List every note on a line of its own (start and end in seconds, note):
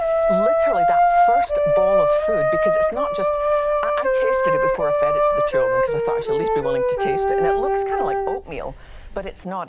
0.00 0.73 E5
0.73 1.46 F5
1.48 2.18 D5
2.18 2.91 D#5
2.94 4.03 D5
4.03 4.77 C5
4.78 5.51 D5
5.51 5.86 C5
5.86 6.23 A#4
6.25 6.61 A4
6.61 6.97 B4
6.97 8.43 G4